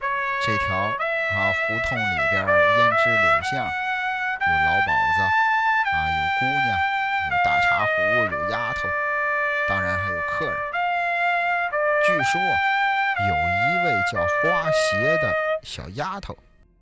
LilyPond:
\new Staff \with { instrumentName = "trumpet" } { \time 4/4 \tempo 4 = 123 cis''2 e''2 | fis''8 e''8 d''4 e''4 fis''4~ | fis''4 g''4 a''2 | g''2. f''4 |
dis''4 d''2.~ | d''2 f''2 | d''4 g''2 f''4~ | f''4 d''4 dis''2 | }